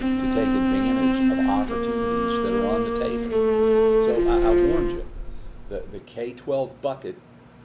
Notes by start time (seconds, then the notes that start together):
0.00 C4
1.69 A#3
3.31 A3
4.15 F3